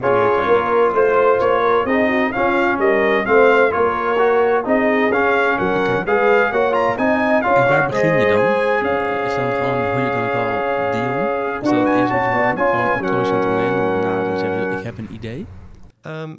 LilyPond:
<<
  \new Staff \with { instrumentName = "trumpet" } { \time 4/4 \tempo 4 = 129 cis''2 c''4 cis''4 | dis''4 f''4 dis''4 f''4 | cis''2 dis''4 f''4 | fis''4 f''4 fis''8 ais''8 gis''4 |
f''4 dis''4 gis''4 f''4~ | f''1~ | f''4 fis''8 gis''8 a''4 gis''4 | fis''1 | }
  \new Staff \with { instrumentName = "horn" } { \time 4/4 gis'4 ais'4 c''4. ais'8 | gis'8 fis'8 f'4 ais'4 c''4 | ais'2 gis'2 | ais'4 b'4 cis''4 dis''4 |
cis''4 c''2 cis''4~ | cis''1~ | cis''4 b'4 cis''8 d''8 cis''8 b'8 | ais'1 | }
  \new Staff \with { instrumentName = "trombone" } { \time 4/4 f'1 | dis'4 cis'2 c'4 | f'4 fis'4 dis'4 cis'4~ | cis'4 gis'4 fis'8 f'8 dis'4 |
f'8 fis'8 gis'2.~ | gis'1~ | gis'4 fis'2 f'4 | cis'1 | }
  \new Staff \with { instrumentName = "tuba" } { \time 4/4 cis'4 ais4 a4 ais4 | c'4 cis'4 g4 a4 | ais2 c'4 cis'4 | fis4 gis4 ais4 c'4 |
cis'4 gis2 cis'4~ | cis'1~ | cis'4 d'4 cis'8 b8 cis'4 | fis1 | }
>>